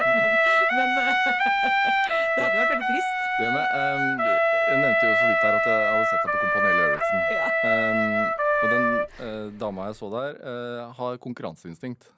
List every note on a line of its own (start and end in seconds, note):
0.00 0.69 E5
0.69 1.39 F#5
1.39 2.09 G5
2.09 2.79 E5
2.80 4.18 F#5
4.18 6.26 E5
6.26 6.96 D5
7.00 8.38 E5
8.38 9.07 D5